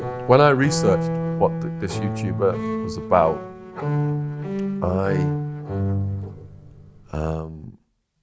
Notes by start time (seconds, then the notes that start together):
0.00 B2
0.64 E3
1.91 A2
2.52 A3
3.14 F#3
3.80 D3
4.42 G3
5.05 D3
5.66 G2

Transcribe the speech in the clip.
when I researched what th- this YouTuber was about, I um,